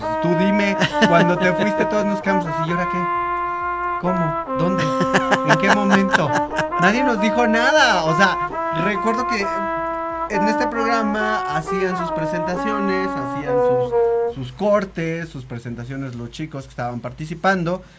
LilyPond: \new Staff \with { instrumentName = "trombone" } { \time 4/4 \tempo 4 = 134 dis'2 d'4 dis'4~ | dis'4 d'8 e'8 f'2~ | f'4 e'4 c'2~ | c'2 d'8 dis'8 f'8 d'8 |
dis'2 f'4 e'4 | f'4 e'2 d'4 | cis'4 fis'4 g'8 fis'16 e'16 dis'4 | cis'2 b4 ais4 | }